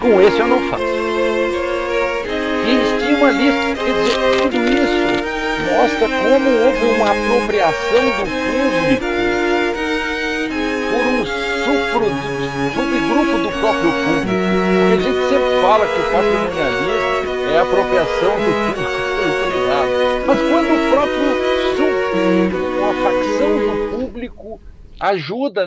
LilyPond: <<
  \new Staff \with { instrumentName = "violin" } { \time 4/4 \tempo 4 = 80 ais'4 c''4 cis''4 dis''4 | f''4 dis''4 f''4 g''4~ | g''4 gis''4 g''4 gis''4 | f''4 fis''4 gis''4 f''4 |
gis''2 fis''4 e''4 | dis''4 e''4 fis''8 e''8 dis''4~ | dis''8 e''8 fis''4 dis''4 e''4 | dis''4 cis''4 b'2 | }
  \new Staff \with { instrumentName = "violin" } { \time 4/4 f'4 c''4. ais'8 gis'4~ | gis'8 ais'8 c''4 ais'2 | c''2 cis''4 c''4 | ais'2 gis'2~ |
gis'4 cis''2 ais'4 | b'2 cis''4 b'4~ | b'4 cis''4. b'4 ais'8 | b'4 ais'4 fis'4 gis'4 | }
  \new Staff \with { instrumentName = "viola" } { \time 4/4 cis'4 f'2 dis'4 | cis'4 gis'8 g'8 f'4 dis'4~ | dis'2 ais'4 dis'4 | f'4 dis'2 cis'4~ |
cis'4 e'4 cis'4 fis'4~ | fis'4 gis'4 fis'2 | gis'4 fis'2 e'4 | fis'4. e'8 dis'2 | }
  \new Staff \with { instrumentName = "cello" } { \time 4/4 ais4 a4 ais4 c'4 | cis'4 c'4 d'4 dis'8 d'8 | c'8 ais8 gis4 ais4 c'4 | d'4 dis'4 c'4 cis'4 |
cis4 cis'4 ais4 fis4 | b4 ais8 gis8 ais4 b4 | ais8 gis8 ais4 b4 cis'4 | dis'8 e'8 fis'8 fis8 b4 gis4 | }
>>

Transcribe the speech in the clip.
com esse eu não faço. E eles tinham uma lista. Quer dizer, tudo isso mostra como houve uma apropriação do público por um subgrupo do próprio público. Porque a gente sempre fala que o patrimonialismo é a apropriação do público pelo privado. Mas quando o próprio sub, uma facção do público ajuda